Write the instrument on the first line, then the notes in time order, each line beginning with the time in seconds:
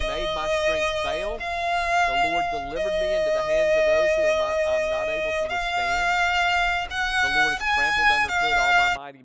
violin
0.00 D#5
1.39 F5
2.75 D#5
5.49 F5
6.90 F#5
7.60 G#5
8.28 F5